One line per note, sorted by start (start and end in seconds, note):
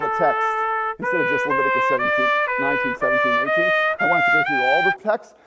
0.00 0.98 A4
1.02 1.49 B4
1.49 1.98 C5
1.98 2.47 D5
2.47 2.96 B4
3.00 3.45 D5
3.45 3.95 D#5
3.98 4.45 F5
4.45 4.94 G5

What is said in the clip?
the text instead of just Leviticus 17, 19, 17, and 18. I wanted to go through all the text.